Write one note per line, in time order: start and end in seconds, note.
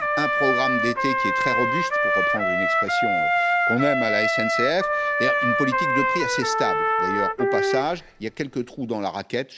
0.00 0.95 D5
0.96 1.90 C5
1.90 2.38 D5
2.38 2.86 E5
2.87 3.78 F5
3.78 4.74 E5
4.79 5.71 D5
5.71 6.18 C5
6.18 6.41 B4
6.41 7.37 A4
7.39 7.86 G4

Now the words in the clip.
Un programme d'été qui est très robuste, pour reprendre une expression euh, qu'on aime à la SNCF. D'ailleurs, une politique de prix assez stable. D'ailleurs, au passage, il y a quelques trous dans la raquette.